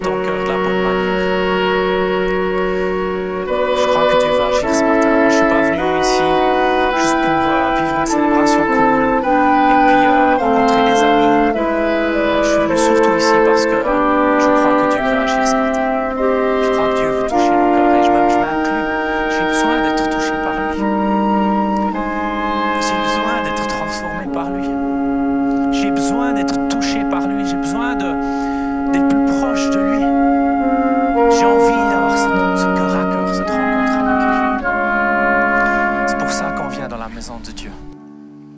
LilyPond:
<<
  \new Staff \with { instrumentName = "flute" } { \time 4/4 \tempo 4 = 52 cis''2. d''4 | e''4 fis''4 g''4 a''4 | g''4 f''4 e''8 d''8 c''4 | d''4 e''4 dis''4 f''4 |
g''2 ais''4 gis''4~ | gis''4 f''2.~ | f''4. dis''8 f''2 | dis''2 cis''2 | }
  \new Staff \with { instrumentName = "oboe" } { \time 4/4 ais'2. b'4 | a'4 b'2 a'4 | b'4 c''4 b'4 a'4 | g'2 c''4 ais'4~ |
ais'2. c''4~ | c''4 gis'2.~ | gis'2. ais'4~ | ais'4 gis'8 fis'8 f'2 | }
  \new Staff \with { instrumentName = "clarinet" } { \time 4/4 fis'1 | e'4 fis'4 e'2 | d'4 c'8 d'8 e'2 | d'4 c'4 g'4 f'4 |
dis'1~ | dis'4 cis'2.~ | cis'1~ | cis'4 c'4 gis2 | }
  \new Staff \with { instrumentName = "bassoon" } { \time 4/4 fis2. b4 | cis'4 dis'4 e'4 d'8 c'8 | b4 a4 gis4 a4 | b4 c'2 d'4 |
dis'2 g4 gis4~ | gis4 cis2.~ | cis4 cis'4. c'8 ais8 gis8 | fis4 gis4 cis2 | }
>>